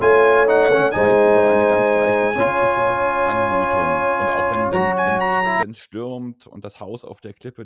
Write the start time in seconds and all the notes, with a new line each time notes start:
0.00 A3 F4 C#5 G#5
0.47 D#4 F#5
0.72 C#4
0.91 G#3 D#4 C5 G#5
2.35 C#4 F4 C#5
4.72 F#3 F#4 A#5
4.96 G#5
5.20 A#5
5.44 E4